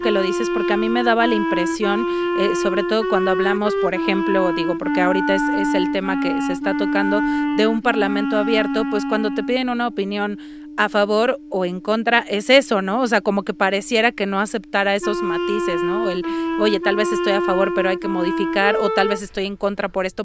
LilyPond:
\new Staff \with { instrumentName = "clarinet" } { \time 4/4 \tempo 4 = 100 f'2 e'4 f'4~ | f'4 fis'4 g'8 e'4. | d'2 cis'4 d'4~ | d'4 cis'2. |
d'1~ | d'1~ | d'4 f'2 e'4 | f'2 e'4 a'4 | }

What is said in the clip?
que lo dices, porque a mí me daba la impresión, eh, sobre todo cuando hablamos, por ejemplo, digo, porque ahorita es, es el tema que se está tocando de un parlamento abierto, pues cuando te piden una opinión a favor o en contra, es eso, ¿no? O sea, como que pareciera que no aceptara esos matices, ¿no? El, oye, tal vez estoy a favor, pero hay que modificar, o tal vez estoy en contra por esto,